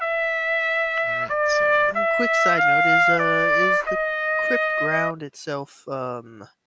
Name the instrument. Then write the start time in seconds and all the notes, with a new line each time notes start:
trumpet
0.00 E5
1.29 D5
1.94 E5
2.57 F5
3.19 D5
3.86 D#5